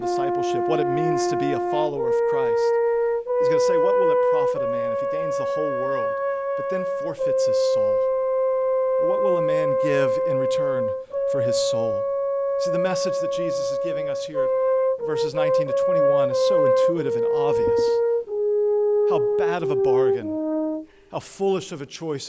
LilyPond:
\new Staff \with { instrumentName = "horn" } { \time 4/4 \tempo 4 = 92 f'2. ais'4~ | ais'4 b'2 cis''4~ | cis''2. c''4~ | c''1~ |
c''4 cis''2.~ | cis''2 c''4 ais'8 c''8 | cis''4 c''4 ais'2 | gis'2 g'4 dis'4 | }